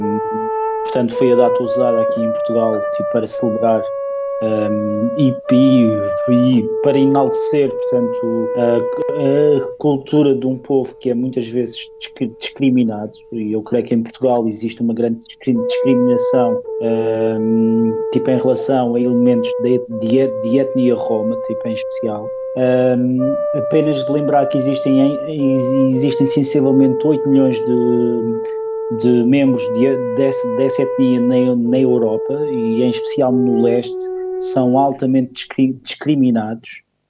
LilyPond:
\new Staff \with { instrumentName = "horn" } { \time 4/4 \tempo 4 = 55 a'4 b'8 cis''8 d''4 cis''4~ | cis''4 d''4 a'4 b'4~ | b'4 a'2.~ | a'2~ a'16 b'4 a'8.~ |
a'4~ a'16 b'4 c''4.~ c''16~ | c''4~ c''16 d''2 c''8 ais'16~ | ais'16 a'2~ a'8. b'4~ | b'4 a'4. g'8 fis'4 | }